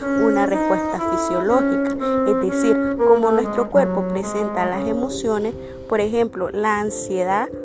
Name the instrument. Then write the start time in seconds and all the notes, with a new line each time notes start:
bassoon
0.00 C#4
0.52 D#4
0.97 E4
1.46 C#4
1.99 C4
2.46 C#4
2.98 A#3
3.21 A3
3.42 G#3
3.74 F#3
4.20 G#3
4.70 C#3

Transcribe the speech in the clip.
una respuesta fisiológica, es decir, como nuestro cuerpo presenta las emociones, por ejemplo, la ansiedad